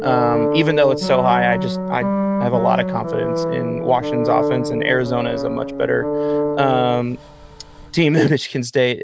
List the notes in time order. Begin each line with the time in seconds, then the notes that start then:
0.00 D3
0.99 F#3
1.99 G3
2.51 F#3
3.00 E3
3.99 D3
5.00 C#3
5.98 D3